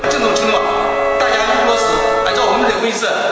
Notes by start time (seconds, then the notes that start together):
0.00 C#4 G#4 C#5 E5
1.76 A4
2.29 G#4